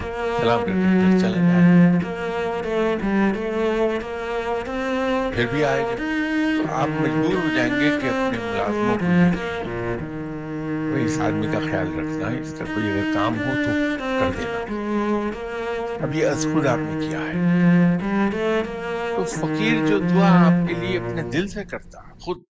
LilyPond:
\new Staff \with { instrumentName = "cello" } { \time 4/4 \tempo 4 = 90 ais4 fis4 f4 ais4 | a8 g8 a4 ais4 c'4 | ais4 dis'4 dis4 dis'8 d'8 | c'8 ais8 gis8 f8 ais8 ais,8 dis4~ |
dis2. dis'4 | d'4 c'8 ais8 gis4 ais4 | dis2 f4 g8 a8 | ais4 dis4 f4 ais,4 | }